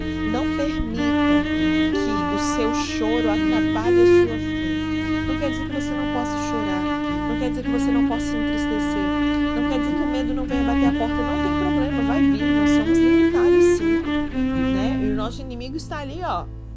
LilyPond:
\new Staff \with { instrumentName = "viola" } { \time 4/4 \tempo 4 = 126 dis'2 d'4 dis'4 | d'2 dis'2 | f'4 dis'2. | d'1 |
cis'4 d'2.~ | d'2 cis'4 d'4~ | d'4 cis'4 d'4 e'4 | f'4 e'8 d'8 c'2 | }